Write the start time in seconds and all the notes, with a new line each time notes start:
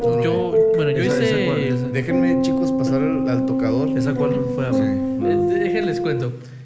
0.00 A#3
0.50 A3
1.02 B3
2.08 C4
4.15 B3
4.69 C4
5.21 F4